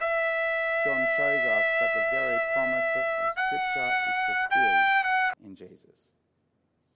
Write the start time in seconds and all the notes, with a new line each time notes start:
0.00 E5
3.36 F#5
4.50 G5
5.03 F#5